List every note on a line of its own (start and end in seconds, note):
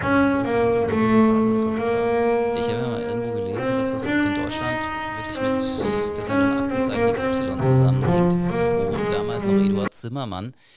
0.02 0.44 C#4
0.44 0.89 A#3
0.90 1.77 A3
1.77 3.57 A#3
3.58 4.02 C4
4.05 4.49 D4
4.49 5.35 D#4
5.35 5.80 C4
5.83 6.27 G#3
6.27 6.69 C#4
6.69 6.92 C4
6.93 7.15 A#3
7.16 7.59 C4
7.59 8.04 C3
8.06 8.50 F3
8.50 8.94 A#3
8.96 9.40 G#3
9.40 9.85 G3